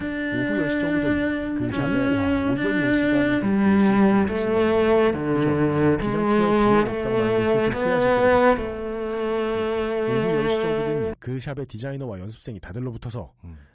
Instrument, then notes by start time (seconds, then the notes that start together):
cello
0.00 D4
1.72 C#4
2.57 D4
3.42 G3
4.28 A3
5.13 D3
6.00 G#3
6.86 A3
7.72 B3
8.56 A3